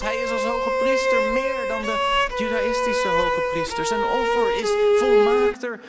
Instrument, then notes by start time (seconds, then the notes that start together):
violin
0.01 C5
1.83 C#5
2.29 B4
3.70 A#4
4.62 G#4